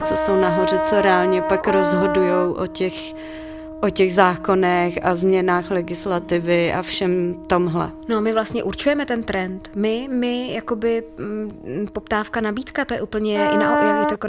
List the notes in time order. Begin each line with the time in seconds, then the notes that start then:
0.00 D#4
1.66 D4
2.48 D#4
13.34 D4